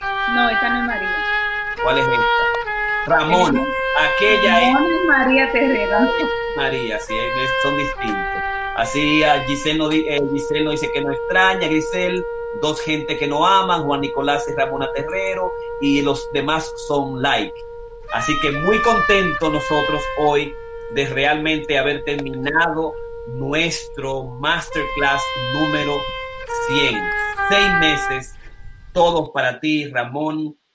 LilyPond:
\new Staff \with { instrumentName = "oboe" } { \time 4/4 \tempo 4 = 68 g'4 gis'4 ais'4 gis'8 ais'8 | c''2 ais'2 | c''4 g'4 c''4 ais'4~ | ais'1~ |
ais'1~ | ais'8 dis''8 d''4 c''4 ais'4~ | ais'1 | c''2 ais'8 gis'8 g'4 | }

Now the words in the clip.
No, esta no es María. ¿Cuál es esta? Ramona, aquella es, María Terrero. María, sí, son distintos. Así a Giselle no, eh, Giselle no dice que no extraña, Grisel, dos gente que no aman, Juan Nicolás y Ramona Terrero, y los demás son like. Así que muy contento nosotros hoy de realmente haber terminado nuestro masterclass número 100. Seis meses, todos para ti, Ramón,